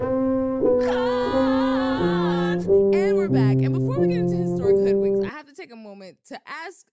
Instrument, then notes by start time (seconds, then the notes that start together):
tuba
0.00 C4
0.63 B3
1.32 C4
1.98 F3
2.67 G3
3.28 C3
3.96 F3
4.62 G3